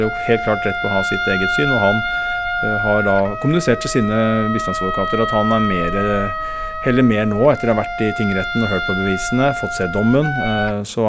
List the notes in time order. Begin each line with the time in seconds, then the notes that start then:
0.00 F5
3.24 D#5
7.49 F5
10.21 F#5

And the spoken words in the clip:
jo helt klart rett på å ha sitt eget syn, og han eh, har da kommunisert til sine bistandsadvokater at han er mer, heller mer nå, etter å ha vært i tingretten og hørt på bevisene, fått se dommen, så